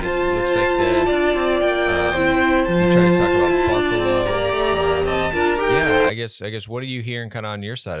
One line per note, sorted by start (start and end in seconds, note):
0.00 0.78 F4
0.00 2.14 F4
0.00 1.05 C5
0.00 1.60 A5
0.78 1.05 E4
1.05 1.35 D4
1.05 2.11 D5
1.35 1.61 C4
1.60 2.13 A#3
1.60 2.64 G5
2.12 2.66 C4
2.12 2.68 E4
2.12 3.71 C5
2.64 3.20 F3
2.64 4.25 F4
2.64 4.23 A5
3.21 3.47 F4
3.49 3.74 E4
3.71 3.98 D4
3.71 5.04 D5
3.98 4.24 C4
4.25 4.52 A#3
4.25 5.31 G4
4.25 5.05 A#5
4.52 4.77 A3
4.77 5.03 A#3
5.04 5.31 C4
5.04 5.32 D#5
5.04 5.59 A5
5.33 5.58 D4
5.33 5.57 F4
5.33 5.86 A#4
5.57 6.10 D#4
5.57 5.83 G4
5.57 6.10 G5
5.84 6.10 A4
5.84 6.10 C5